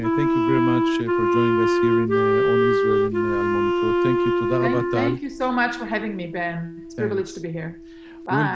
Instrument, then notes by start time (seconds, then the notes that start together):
clarinet
0.00 E4
1.04 F4
2.07 G4
3.11 F4
5.17 E4